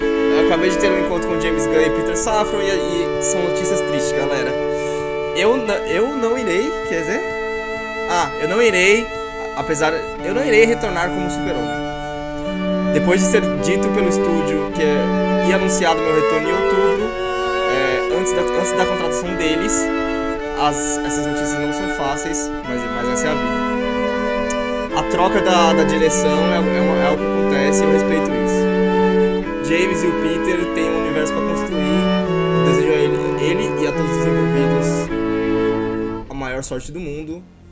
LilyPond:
<<
  \new Staff \with { instrumentName = "violin" } { \time 4/4 \tempo 4 = 53 a'8 b'8 cis''4 d''2~ | d''4 e''2.~ | e''4 fis''2 d''4 | b'4 d''4 e''4 fis''4 |
d''4 e''4 fis''2 | e''4 d''4 c''4 d''8 c''8 | b'4 a'4 b'4 cis''4 | d''8 cis''8 b'2 a'4 | }
  \new Staff \with { instrumentName = "violin" } { \time 4/4 e'4 a'2.~ | a'1~ | a'1 | g'4 a'4 cis''8 b'8 cis''4 |
b'4 a'2. | b'2 a'2 | g'4 a'4 e'2 | a'2 gis'4 e'4 | }
  \new Staff \with { instrumentName = "viola" } { \time 4/4 cis'8 d'8 e'4 fis'2~ | fis'4 cis'2.~ | cis'4 d'2.~ | d'2 a'8 g'8 fis'4~ |
fis'4 e'4 d'2 | b2 e'4 d'4~ | d'2. cis'4 | fis'2 e'8 d'8 cis'4 | }
  \new Staff \with { instrumentName = "cello" } { \time 4/4 a2 d2~ | d4 a2.~ | a4 d2 fis4 | g4 fis4 a4 ais4 |
b4 cis'4 d'2 | gis2 a8 g8 fis4 | g4 fis4 gis4 a8 gis8 | fis8 e8 d4 e4 a,4 | }
>>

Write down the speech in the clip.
Eu acabei de ter um encontro com James Gunn e Peter Safran e, e são notícias tristes, galera. Eu, eu não irei, quer dizer? Ah, eu não irei, apesar. Eu não irei retornar como super-homem. Depois de ser dito pelo estúdio que ia anunciado meu retorno em outubro, é, antes, da, antes da contratação deles, as, essas notícias não são fáceis, mas, mas essa é a vida. A troca da, da direção é, é, uma- é o que acontece e eu respeito isso. James e o Peter têm um universo pra construir. Eu desejo a ele, ele e a todos os envolvidos a maior sorte do mundo.